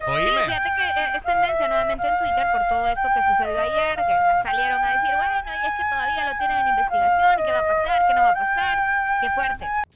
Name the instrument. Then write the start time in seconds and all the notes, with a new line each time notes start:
flute
0.00 D#5
0.47 G5
1.24 F5
1.46 E5
1.97 F5
2.95 G5
3.44 D#5
3.95 F5
4.45 G5
5.42 G#5
6.39 G5
6.89 F5
7.37 D#5
7.87 F5
8.34 G5
9.60 G#5